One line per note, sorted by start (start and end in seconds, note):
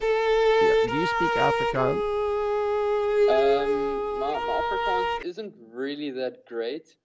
0.00 0.87 A4
0.87 1.74 A#4
1.75 4.33 G#4
4.33 5.20 A#4